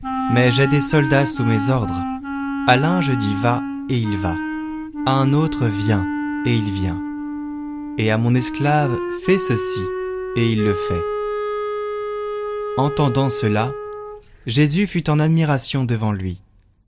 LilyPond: \new Staff \with { instrumentName = "clarinet" } { \time 4/4 \tempo 4 = 135 c'4 cis'4 dis'4 cis'4 | c'4 cis'2.~ | cis'4 dis'2 d'4~ | d'1~ |
d'2~ d'8. dis'4 f'16~ | f'8. fis'2. gis'16~ | gis'1~ | gis'1 | }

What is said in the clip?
mais j'ai des soldats sous mes ordres. À l'un je dis va, et il va. À un autre viens, et il vient. Et à mon esclave fais ceci, et il le fait. Entendant cela, Jésus fut en admiration devant lui.